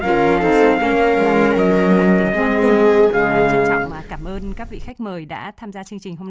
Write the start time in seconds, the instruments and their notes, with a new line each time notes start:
0.00 cello C#4, saxophone F4, viola A#4, trumpet F5
0.39 cello C4, saxophone D#4, viola A4
0.78 cello A#3, saxophone C#4, viola A#4
1.17 cello G#3
1.55 cello F#3, trumpet D#5
2.32 cello G#3, saxophone C4, viola G#4
3.10 cello C#3, saxophone G#3, trumpet F5